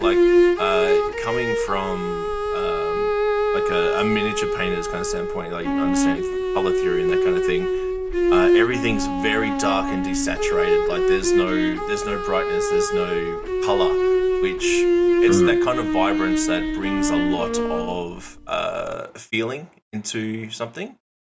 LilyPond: \new Staff \with { instrumentName = "viola" } { \time 4/4 \tempo 4 = 107 f'4 gis'4 ais'4 gis'4~ | gis'1~ | gis'2 cis'4 fis'4~ | fis'2~ fis'8 f'4 cis'8~ |
cis'2~ cis'8 gis'4 fis'8 | f'8 dis'8 gis'2. | fis'2 f'2 | dis'2 d'4 ais4 | }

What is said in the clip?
Like uh, coming from um, like a, a miniature painter's kind of standpoint, like understanding color theory and that kind of thing. Uh, everything's very dark and desaturated. Like there's no there's no brightness, there's no color, which it's mm. that kind of vibrance that brings a lot of uh, feeling into something.